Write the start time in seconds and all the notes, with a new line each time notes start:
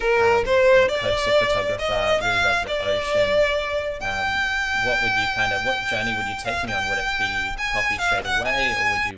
0.00 A#4
0.45 C5
0.88 D5
1.78 D#5
2.21 F5
2.67 D5
4.00 G5
6.44 F5
6.67 G5
7.58 G#5
7.98 F5
8.24 F#5
8.44 G#5